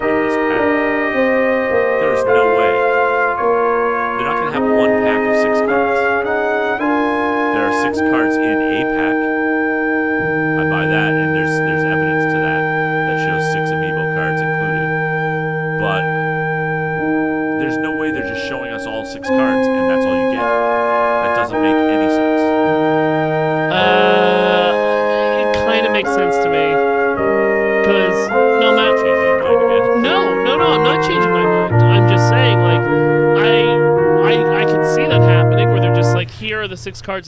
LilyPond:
<<
  \new Staff \with { instrumentName = "trumpet" } { \time 4/4 \tempo 4 = 53 dis''2 f''4 cis''4 | dis''4 f''8 fis''8 gis''4 g''4~ | g''1~ | g''1~ |
g''4 gis''2 g''4~ | g''4 gis''2 f''4 | dis''4 f''8 dis''8 cis''4 c''4 | ais'2 fis'4 f'4 | }
  \new Staff \with { instrumentName = "horn" } { \time 4/4 ais'4 c''2 ais'4 | gis'2 ais'2~ | ais'1~ | ais'1~ |
ais'4 c''4 d''4 ais'4~ | ais'4 c''2 gis'4 | ais'4 c''4. ais'4 a'8 | f'2~ f'8 dis'4 d'8 | }
  \new Staff \with { instrumentName = "trombone" } { \time 4/4 g'2 f'2 | dis'4 cis'8 dis'8 f'4 dis'4~ | dis'1~ | dis'1~ |
dis'2 f'4 dis'4~ | dis'2. cis'4~ | cis'4 c'4 ais8 cis'8 fis'8 f'16 dis'16 | d'4 ais2. | }
  \new Staff \with { instrumentName = "tuba" } { \time 4/4 dis'8 d'8 c'8 ais8 a4 ais4 | c'4 cis'4 d'4 dis'4~ | dis'4 dis2.~ | dis2. dis'4 |
cis'4 c'4 ais4 dis'4 | dis4 gis2 cis'4 | g4 a4 ais8 fis8 dis8 f8 | ais,4 d4 dis4 ais,4 | }
>>